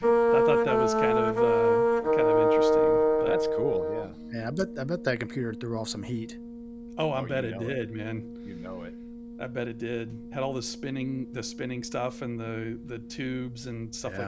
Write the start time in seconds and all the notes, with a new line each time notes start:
0.02 A#3
0.66 A3
1.35 A#3
2.03 D#3
4.05 A#3